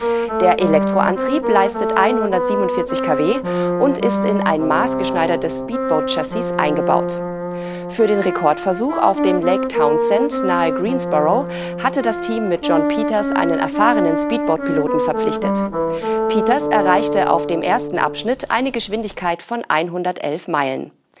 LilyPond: \new Staff \with { instrumentName = "bassoon" } { \time 4/4 \tempo 4 = 105 ais8 a8 g4 c'8 ais8 a4 | b4 c'4 f4 g4 | c2 c'4 f4~ | f2 f'4. e'8 |
d'8 c'8 ais4 c'4 f4~ | f4 f'4 d'4 cis'4 | d'4. cis'8 b8 a8 g8 e8 | a4 d2. | }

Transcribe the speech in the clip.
Der Elektroantrieb leistet 147 kW und ist in ein maßgeschneidertes Speedboat-Chassis eingebaut. Für den Rekordversuch auf dem Lake Townsend nahe Greensboro hatte das Team mit John Peters einen erfahrenen Speedboat-Piloten verpflichtet. Peters erreichte auf dem ersten Abschnitt eine Geschwindigkeit von 111 Meilen.